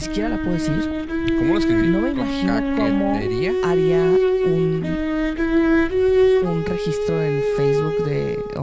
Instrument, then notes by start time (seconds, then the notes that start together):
viola
0.00 D#4
1.08 E4
2.17 C#4
3.20 F#4
4.82 D#4
5.36 E4
5.90 F#4
6.44 G#4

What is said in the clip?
siquiera la puedo decir. ¿Cómo lo escribiría? No me imagino cómo haría un un registro en Facebook de o